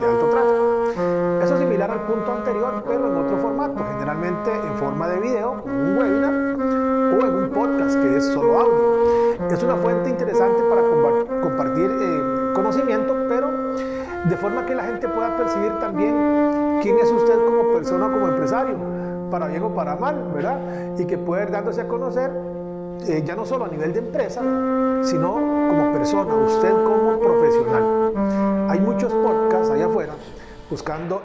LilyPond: \new Staff \with { instrumentName = "bassoon" } { \time 4/4 \tempo 4 = 64 ais4 f4 gis4 cis4 | gis2 cis'4 c'4 | cis'4 ais4 f4 ais4 | c'2. f'4 |
e'4 d'4 ais4 c'4 | f1~ | f2 c'4 d'4 | a4 ais8 a8 g4 a4 | }